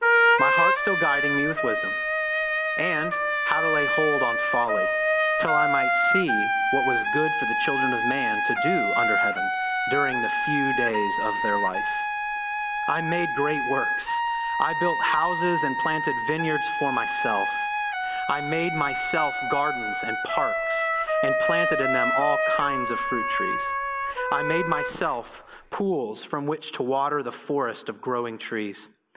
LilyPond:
\new Staff \with { instrumentName = "trumpet" } { \time 4/4 \tempo 4 = 77 ais'8 c''8 d''4 dis''2 | d''2 dis''4 f''4 | g''4 gis''2 f''4 | fis''4 gis''4 ais''4 gis''4~ |
gis''2 ais''2~ | ais''4 gis''2 fis''4~ | fis''2 e''4 dis''4 | e''8 dis''8 cis''2 b'4 | }